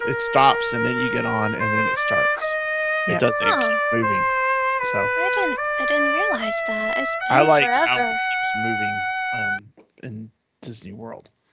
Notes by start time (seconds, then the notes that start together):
0.00 A#4
1.59 C5
1.96 D5
2.40 D#5
3.22 D5
4.02 C5
4.79 B4
5.57 D5
6.41 E5
7.20 F#5